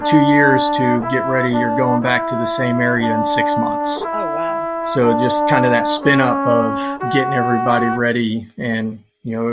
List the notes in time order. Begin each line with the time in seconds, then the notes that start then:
0.00 D4
1.02 E4
1.51 D4
2.01 E4
3.00 D4
4.03 E4
5.01 D4
6.00 C#4
7.00 F#4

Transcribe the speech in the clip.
two years to get ready, you're going back to the same area in six months. Oh, wow. So just kind of that spin up of getting everybody ready and you know, it